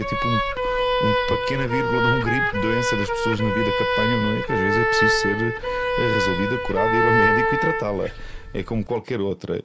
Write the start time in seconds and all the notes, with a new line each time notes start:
0.00 C#5
0.55 B4
1.69 A#4
2.25 G#4
2.53 B4
3.07 A#4
3.38 B4
4.48 A4
5.63 B4
6.75 A4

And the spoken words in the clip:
é tipo um, um pequena vírgula de um gripe de doença das pessoas na vida que apanham, não é? Que às vezes é preciso ser eh, resolvida, curada, ir ao médico e tratá-la. É como qualquer outra.